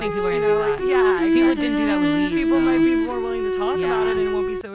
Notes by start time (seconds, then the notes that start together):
0.00 G#4
0.78 F#4
1.18 E4
1.56 D4
2.30 E4
3.10 F#4